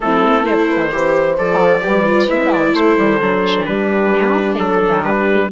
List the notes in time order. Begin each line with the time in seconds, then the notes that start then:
0.00 A3 C4 E4 A4
0.43 E4 A4 C5
0.69 B4
0.90 E3 G4 C5
1.37 F3 A4 D5
1.80 G3 G4 B4
2.06 F4
2.28 G#3 E4 E5
2.52 D5
2.73 A3 A4 C5
2.97 G3
3.21 F#3 D4
3.65 G3 G4 B4
4.57 F#3 A4
5.03 G3 G4 B4